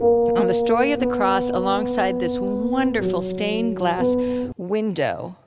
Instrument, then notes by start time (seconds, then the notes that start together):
tuba
0.00 A#3
0.98 B3
2.99 F#3
3.98 B3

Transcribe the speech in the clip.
on the story of the cross alongside this wonderful stained glass window